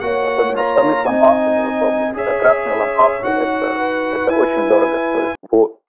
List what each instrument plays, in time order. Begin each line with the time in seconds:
0.00 tuba A#3, trombone F#4, horn C#5, trumpet F#5
0.54 trombone F4, trumpet A#5
1.05 tuba C4, trombone D#4, horn D#5, trumpet G#5
2.13 tuba C#4, trombone G#4, horn C#5, trumpet E5
3.22 tuba D#4, trombone F#4, trumpet F#5
3.76 horn B4
4.27 tuba E4, trombone E4, trumpet G#5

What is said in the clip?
особенно штаны с лампасами, вы помните, да, красные лампасы, это, это очень дорого стоит по